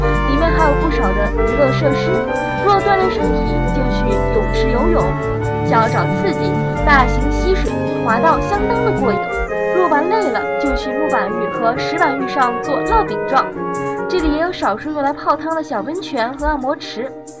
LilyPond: <<
  \new Staff \with { instrumentName = "trumpet" } { \time 4/4 \tempo 4 = 133 d''4 c''4 d''4 e''4 | fis''4 g''4 e''4 fis''4~ | fis''4 e''2. | fis''2. f''4 |
fis''4 gis''2 fis''4 | f''4 dis''4 fis''16 gis''16 fis''8 f''4 | dis''4 cis''4 f''4 cis''4 | dis''4 b'4 cis''4 ais'4 | }
  \new Staff \with { instrumentName = "horn" } { \time 4/4 ais'4 a'4 ais'2 | c''4. b'8 a'2 | b'2 a'2~ | a'1~ |
a'4 gis'4 cis''4 gis'4~ | gis'8 ais'8 c''4 dis''4 cis''4 | c''4 cis''8 c''8 cis''8 b'8 ais'4~ | ais'4. gis'16 fis'16 gis'4. fis'8 | }
  \new Staff \with { instrumentName = "trombone" } { \time 4/4 f'2. g'4 | f'8 e'8 d'4 e'4 d'4~ | d'2. cis'4 | d'1~ |
d'4 dis'4 f'4 dis'4 | f'8 g'8 gis'2.~ | gis'4. fis'8 gis'4 fis'4~ | fis'4 dis'4 cis'2 | }
  \new Staff \with { instrumentName = "tuba" } { \time 4/4 ais4 f4 ais4 a8 g8 | a4 b4 cis'4 d'4 | b4 g4 a2 | d1 |
d'4 c'4 ais4 c'4 | cis'4 gis4 c'4 cis'4 | gis8 fis8 f8 dis8 cis4 fis4 | dis4 gis8 fis8 f8 cis8 fis4 | }
>>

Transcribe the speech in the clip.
里面还有不少的娱乐设施。若锻炼身体，就去泳池游泳；想要找刺激，大型溪水滑道相当的过瘾。若玩累了，就去木板浴和石板浴上做烙饼状。这里也有少数用来泡汤的小温泉和按摩池。